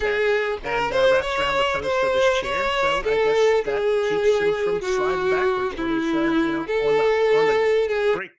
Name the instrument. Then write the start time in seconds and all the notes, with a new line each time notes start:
violin
0.00 G#4
0.64 A#4
0.91 C5
1.21 C#5
1.82 C5
2.42 C#5
3.04 A4
3.64 G#4
4.81 F#4
5.77 E4
6.67 A4
7.88 G#4